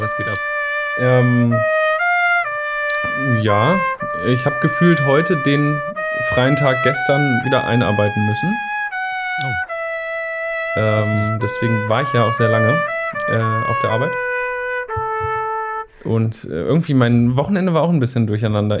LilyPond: \new Staff \with { instrumentName = "trumpet" } { \time 4/4 \tempo 4 = 121 d''2. dis''4 | f''4 d''2 c''4 | d''1 | dis''4 e''4 fis''4 gis''4~ |
gis''2 fis''4. e''8~ | e''2. b'4 | cis''4 d''4 e''8 d''8 cis''4 | b'2 a'2 | }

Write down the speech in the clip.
Was geht ab? Ähm, ja, ich habe gefühlt heute den freien Tag gestern wieder einarbeiten müssen. Oh. Ähm, deswegen war ich ja auch sehr lange äh, auf der Arbeit. Und äh, irgendwie mein Wochenende war auch ein bisschen durcheinander.